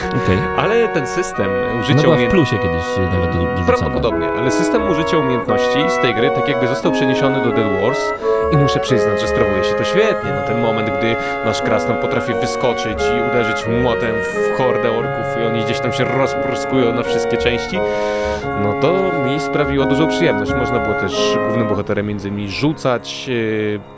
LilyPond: <<
  \new Staff \with { instrumentName = "trumpet" } { \time 4/4 \tempo 4 = 88 cis''2 dis''2~ | dis''2 b'4 cis''4 | dis''8 e''8 fis''4 gis''8 fis''8 e''4 | cis''4 dis''2 f''4~ |
f''2 fis''4 f''4 | dis''2 f''2~ | f''4 fis''2 f''4~ | f''4 fis''4 f''4 dis''4 | }
  \new Staff \with { instrumentName = "horn" } { \time 4/4 ais'2 b'2~ | b'2 gis'4 ais'4 | b'4 cis''4 gis'2 | cis''4 c''2 cis''4~ |
cis''1~ | cis''4 c''4 cis''2~ | cis''2 c''4 gis'4~ | gis'1 | }
  \new Staff \with { instrumentName = "trombone" } { \time 4/4 fis'1~ | fis'2 e'2 | fis'4. e'8 dis'4 cis'8 dis'8 | e'8 fis'8 gis'2.~ |
gis'2 fis'4 gis'4 | ais'4 gis'2.~ | gis'4 ais'4 dis'4 cis'4~ | cis'4 dis'4 cis'4 c'4 | }
  \new Staff \with { instrumentName = "tuba" } { \time 4/4 fis2 b2~ | b2 e'8 dis'8 cis'4 | b4 ais4 c'4 cis'4 | a4 gis2 cis4 |
cis'4 b4 ais4 gis4 | fis4 gis4 cis2 | cis'8 c'8 ais4 gis4 cis4 | cis'4 c'4 cis'4 gis4 | }
>>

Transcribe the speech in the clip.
Okej. Ale ten system Ona użycia była w plusie kiedyś nawet do- dorzucana. Prawdopodobnie, ale system użycia umiejętności z tej gry tak jakby został przeniesiony do Dead Wars i muszę przyznać, że sprawuje się to świetnie. No ten moment, gdy nasz krasnal potrafi wyskoczyć i uderzyć młotem w hordę orków i oni gdzieś tam się rozproskują na wszystkie części, no to mi sprawiło dużą przyjemność. Można było też głównym bohaterem między innymi rzucać yy,